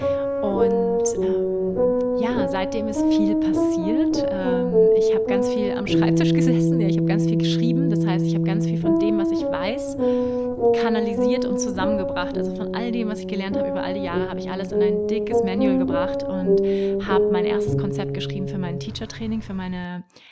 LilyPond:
\new Staff \with { instrumentName = "tuba" } { \time 4/4 \tempo 4 = 102 cis'4 ais4 fis4 b4 | cis'4 dis'4 e'8 dis'8 cis'8 b8 | a4 b4 e2~ | e2. e'4 |
cis'4 b4 ais4 b4 | cis'4 fis2 cis'4 | fis4 gis4 ais8 c'8 cis'4 | g4 gis4 cis2 | }